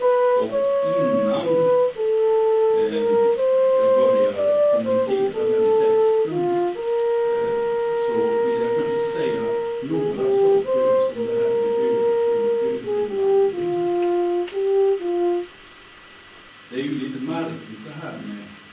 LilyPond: \new Staff \with { instrumentName = "horn" } { \time 4/4 \tempo 4 = 124 b'4 cis''2 b'4 | a'2 ais'4 c''4~ | c''4 d''4 c''8 g'8 a'4~ | a'4 f'4 ais'2~ |
ais'1~ | ais'8 gis'8 g'4 c''4 ais'4~ | ais'2~ ais'8 gis'8 g'4 | f'2 g'4 f'4 | }